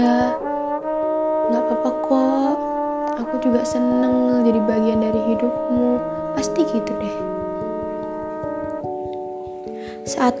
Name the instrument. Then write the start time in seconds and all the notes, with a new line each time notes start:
trombone
0.00 D#4
0.42 D4
0.81 D#4
2.41 D4
3.24 D#4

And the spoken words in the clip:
ya. Gak apa-apa kok aku juga seneng jadi bagian dari hidupmu. Pasti gitu deh. Saat